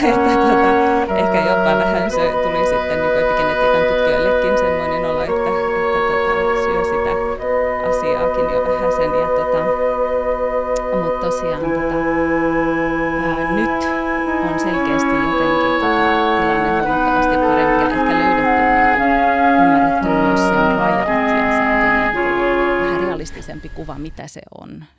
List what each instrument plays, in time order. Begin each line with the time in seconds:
0.00 bassoon A#3, clarinet C#4, oboe C#5, flute F#5
1.06 bassoon F#3, clarinet F#4, oboe A#4, flute E5
2.09 bassoon B3, oboe B4, flute D#5
5.26 bassoon A#3, flute C#5, oboe C#5
7.37 bassoon B3, oboe B4, flute D#5
11.60 bassoon E3, clarinet E4, flute G#5
13.66 bassoon E4
14.25 bassoon D#4
14.72 bassoon C#4, oboe C#5
15.29 bassoon B3
15.79 bassoon A3, flute F#5
16.84 bassoon B3, clarinet D#4, oboe B4
17.41 oboe A4
17.89 bassoon C4, oboe G#4, flute G#5
18.43 flute F#5
18.96 clarinet C#4, bassoon C#4, flute F5
20.00 bassoon F#3, oboe A#4, flute D#5
20.52 clarinet C4
20.78 clarinet A#3
21.06 bassoon G#3, clarinet C4, oboe G#4
22.12 bassoon C#3, clarinet F4, flute C#5